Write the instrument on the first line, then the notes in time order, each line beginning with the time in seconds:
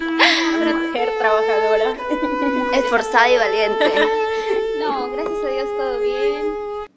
violin
0.00 E4
0.96 A4
1.98 B4
2.95 A4
4.93 G#4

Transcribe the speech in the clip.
No, pero mujer trabajadora. Esforzada y valiente. No, gracias a Dios todo bien.